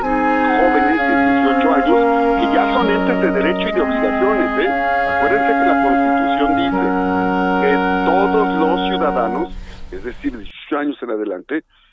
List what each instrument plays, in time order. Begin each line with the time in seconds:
0.00 bassoon C4, clarinet D#4, oboe G#4, flute G#5
0.47 flute F#5
0.97 bassoon C#4, clarinet C#4, flute F5
1.43 bassoon C4
1.87 bassoon A#3, oboe A#4
2.36 bassoon G#3
2.79 bassoon F#3, flute D#5
3.71 bassoon G#3, clarinet C4, oboe G#4
4.63 clarinet C#4, bassoon C#4, flute F5
5.81 bassoon C#3
6.70 bassoon F#3, oboe A#4, flute F#5